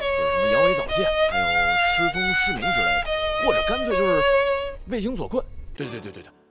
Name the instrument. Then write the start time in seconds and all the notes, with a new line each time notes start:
violin
0.00 C#5
0.88 D#5
1.31 F5
2.13 F#5
2.61 F5
3.05 D#5
3.89 C#5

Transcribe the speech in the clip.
或者什么阳痿早泄，还有失踪失明之类的，或者干脆就是为情所困。对对对对对，